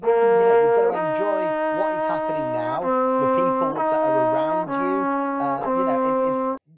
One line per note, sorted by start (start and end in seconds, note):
0.03 0.93 A#3
0.93 2.80 D#4
2.81 3.75 C4
3.76 4.66 D#4
4.66 5.60 C#4
5.65 6.58 C4